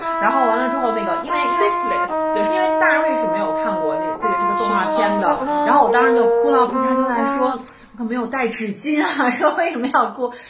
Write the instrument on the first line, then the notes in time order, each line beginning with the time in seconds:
trombone
0.00 E4
1.28 F4
2.09 D#4
4.21 F4
4.83 D#4
5.25 D4
5.38 C4
5.45 D4
5.84 A#3
6.72 C4
7.14 C#4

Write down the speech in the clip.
然后完了之后，那个因为因为对，因为大瑞是没有看过那这个这个动画片的，然后我当时就哭到不行，就在说我可没有带纸巾啊， 说为什么要哭？